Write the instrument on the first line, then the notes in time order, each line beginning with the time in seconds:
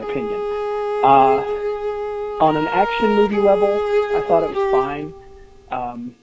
violin
0.00 G#4
2.47 A#4
3.32 G#4
4.53 G4